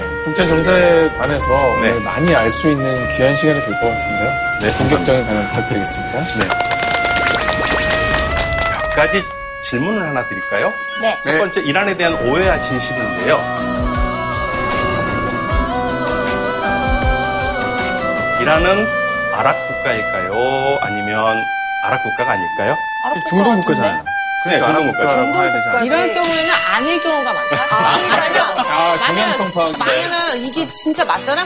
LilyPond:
\new Staff \with { instrumentName = "trumpet" } { \time 4/4 \tempo 4 = 65 ais'4. c''8 cis''4 dis''4 | f''4 fis''2 f''4 | dis''4 e''8 dis''8 cis''2~ | cis''4 dis''2 cis''4~ |
cis''4 b'4 g''4 fis''8 e''8 | d''4 e''4 fis''4 g''4 | a''2 g''4 f''4 | e''4 d''2 c''4 | }